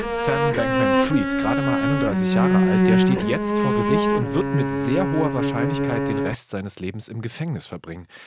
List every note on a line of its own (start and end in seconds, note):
0.00 0.53 A#3
0.57 1.07 C4
1.07 2.10 C#4
2.10 3.15 F#3
3.21 4.22 G#3
4.22 6.33 C#3